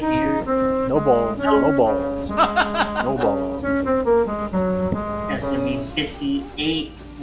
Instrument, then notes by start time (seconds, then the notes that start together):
bassoon
0.00 D#4
0.45 C4
0.94 G#3
1.37 C#4
1.83 C#3
2.27 G#3
3.15 C#3
3.61 C#4
3.84 C4
4.04 A#3
4.26 G#3
4.52 F#3
4.92 G#3
5.40 C#3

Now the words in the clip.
hear. No balls. No. No balls. No balls. That's gonna be 58